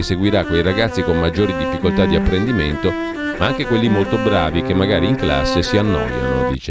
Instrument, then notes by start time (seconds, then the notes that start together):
cello
0.00 F4
0.24 E4
0.43 D4
0.67 C4
0.88 B3
1.36 C4
1.81 G3
2.26 G4
2.48 F4
2.71 E4
3.15 D4
3.38 C4
3.63 B3
3.85 G3
4.05 C4
4.51 C3
5.18 C4
5.64 B3
5.85 A3
6.09 B3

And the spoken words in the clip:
seguirà quei ragazzi con maggiori difficoltà di apprendimento, ma anche quelli molto bravi che magari in classe si annoiano, dice